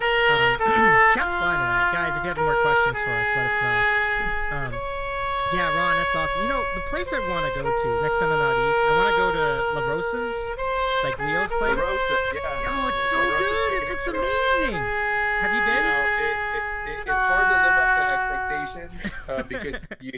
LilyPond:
\new Staff \with { instrumentName = "oboe" } { \time 4/4 \tempo 4 = 102 ais'4 a'4 f'2 | ais'4 gis'2. | cis''1 | c''4 ais'2.~ |
ais'2 c''4 gis'8 ais'8 | c''4 cis''2. | c''4 gis'2.~ | gis'4 fis'2. | }